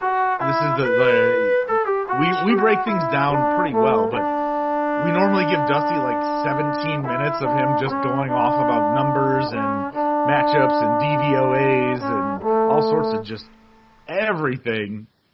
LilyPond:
\new Staff \with { instrumentName = "trombone" } { \time 4/4 \tempo 4 = 145 fis'4 e'4 b'2 | a'8 g'8 fis'4 g'16 fis'8. e'4 | d'4 a4 d'2~ | d'1~ |
d'4 e'4 d'4 cis'4 | d'2. cis'4 | d'1~ | d'4 cis'4 a2 | }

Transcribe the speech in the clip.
This is the like, we we break things down pretty well, but we normally give Dusty like 17 minutes of him just going off about numbers and matchups and DVOAs and all sorts of just everything.